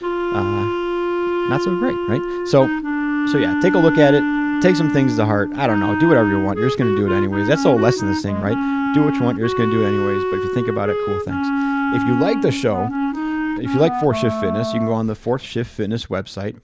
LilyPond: \new Staff \with { instrumentName = "clarinet" } { \time 4/4 \tempo 4 = 128 f'1~ | f'4. dis'8 d'2~ | d'1 | dis'2 gis'8 fis'8 f'8 dis'8 |
cis'8 fis'8 dis'8 gis8 cis'2 | fis'2. gis'4 | cis'2. b8 cis'8 | dis'4 cis'8 b8 a2 | }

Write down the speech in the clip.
uh, not so great, right? So, so yeah, take a look at it. Take some things to heart. I don't know. Do whatever you want. You're just going to do it anyways. That's the whole lesson of this thing, right? Do what you want. You're just going to do it anyways. But if you think about it, cool, thanks. If you like the show, if you like Fourth Shift Fitness, you can go on the Fourth Shift Fitness website